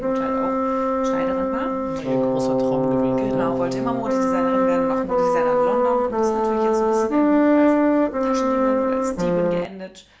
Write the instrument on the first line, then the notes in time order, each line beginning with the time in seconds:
bassoon
0.00 C4
2.02 C3
4.04 C4
5.08 B3
6.11 A3
7.09 D4
8.12 C4
9.16 F3